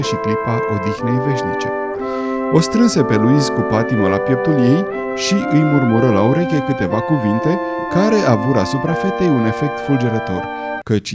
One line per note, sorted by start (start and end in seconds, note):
0.00 0.96 A3
0.00 0.98 E4
0.00 0.98 A4
0.00 0.97 C5
0.96 1.94 B3
0.96 1.97 D4
0.96 2.94 G4
0.96 1.95 D5
1.97 2.94 C4
1.97 3.93 C4
1.97 2.96 E5
2.94 3.92 A3
2.94 3.92 F#4
2.94 4.91 D5
3.92 4.91 G3
3.92 4.92 B3
3.92 5.40 G4
4.91 5.40 C4
4.91 6.87 C4
4.91 5.40 E5
5.40 5.89 D4
5.40 5.93 F4
5.40 5.89 F5
5.89 6.40 E4
5.89 7.89 C5
5.89 6.87 G5
6.40 6.88 C4
6.87 9.83 F4
6.87 7.37 F4
6.87 8.86 A5
7.40 7.88 E4
7.88 8.35 D4
7.88 10.82 D5
8.35 8.84 C4
8.85 10.81 A#3
8.85 10.82 G5
9.86 10.34 E4
10.34 10.82 D4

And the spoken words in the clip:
și clipa odihnei veșnice. O strânse pe Louise cu patimă la pieptul ei și îi murmură la ureche câteva cuvinte care avură asupra fetei un efect fulgerător, căci